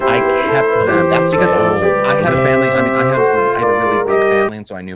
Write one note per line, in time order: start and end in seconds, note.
0.00 0.21 C4
0.00 0.87 E4
0.00 0.45 G4
0.00 1.35 C5
0.23 0.45 B3
0.46 0.88 A3
0.46 0.68 A4
0.68 0.88 B4
0.87 1.34 E3
0.87 1.32 G4
0.87 1.79 C5
1.32 1.80 F3
1.32 1.77 A4
1.32 2.25 D5
1.80 2.25 G3
1.80 3.16 G4
1.80 2.26 B4
2.25 2.71 C3
2.25 3.58 C5
2.25 3.13 E5
2.72 3.14 C4
3.13 3.60 A3
3.13 3.37 F#4
3.13 3.58 C5
3.37 4.05 F4
3.58 3.82 A#3
3.58 4.48 A#4
3.58 4.06 D5
3.82 4.05 G#3
4.06 4.49 G3
4.06 4.49 G4
4.06 4.49 D#5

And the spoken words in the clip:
I kept Oh, them. that's because old. I had a family. I mean, I had a, I have a really big family, and so I knew